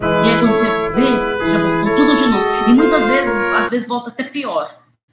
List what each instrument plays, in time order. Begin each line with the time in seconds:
0.00 tuba E3, saxophone G#3, trumpet E4, oboe B4
0.43 saxophone A3, tuba A3, oboe C#5
0.92 tuba G#3, saxophone B3, oboe B4
1.39 tuba E3, saxophone E4, trumpet G#4
1.84 tuba A3, trumpet A4, oboe C#5
2.29 tuba G#3, saxophone F#4, oboe D#5
2.76 tuba A3, saxophone F4, trumpet C5, oboe F5
3.24 tuba A#3, trumpet A#4, oboe C#5